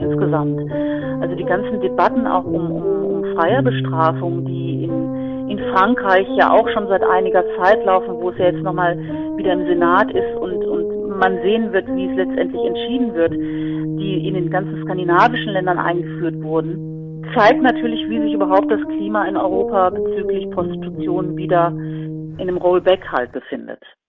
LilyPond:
\new Staff \with { instrumentName = "tuba" } { \time 4/4 \tempo 4 = 86 d4 d'8 c'8 b4 c'8 e8 | g4 c2 c'4 | b4 c'8 ais8 a4 ais4 | dis4 dis'8 d'8 c'8 ais8 gis4 |
ais4 c'4 ais4 dis4~ | dis1~ | dis4 dis'4 d'4 dis'4 | ais8 gis8 g8 f8 dis2 | }